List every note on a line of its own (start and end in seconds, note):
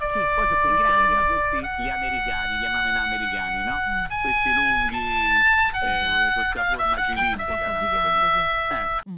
0.00 1.62 D5
1.62 4.09 F#5
4.10 4.92 G#5
4.93 5.73 A5
5.73 6.55 F#5
6.56 6.76 F5
6.78 6.96 E5
6.96 7.15 F#5
7.15 7.36 G5
7.38 9.02 E5